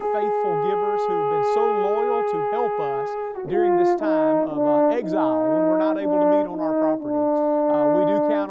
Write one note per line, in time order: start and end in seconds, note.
0.00 3.35 G#4
3.35 3.47 F#4
3.52 3.98 F4
3.98 4.48 D#4
4.49 4.99 D4
5.01 5.99 D#4
5.99 6.49 D4
6.50 6.99 D#4
6.99 8.49 D4